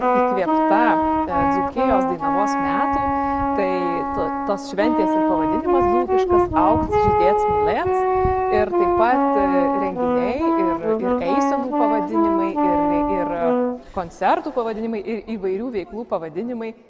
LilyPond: \new Staff \with { instrumentName = "saxophone" } { \time 4/4 \tempo 4 = 139 b4 dis'2 cis'4 | c'4 cis'2.~ | cis'2. dis'4~ | dis'4 f'4 fis'8 f'8 dis'4 |
gis'2 fis'2 | f'4 cis'2 b4 | e'4 a8 b8 cis'4 d'4 | e'4 d'2 b4 | }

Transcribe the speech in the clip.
įkvėpta e, Dzukijos Dainavos metų, tai to, tos šventės ir pavadinimas dzūkiškas aukts, žydėts, mylėts. Ir taip pat e, renginiai ir, ir eisenų pavadinimai, ir, ir koncertų pavadinimai, ir įvairių veiklų pavadinimai